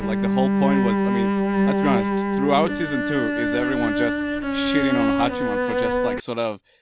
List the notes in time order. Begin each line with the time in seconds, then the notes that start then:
0.00 G3
2.67 D4
4.42 C#4
5.29 B3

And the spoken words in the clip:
Like the whole point was, I mean, let's be honest. Throughout season two, is everyone just shitting on Hachiman for just like sort of